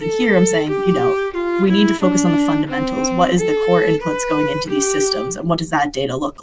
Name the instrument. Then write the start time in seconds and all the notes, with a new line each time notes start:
violin
0.00 A4
0.67 G4
1.34 F4
1.69 E4
2.00 D4
2.69 C4
3.38 A4
4.00 B4
4.68 G4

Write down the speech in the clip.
And here i'm saying you know we need to focus on the fundamentals. What is the core inputs going into these systems and what does that data look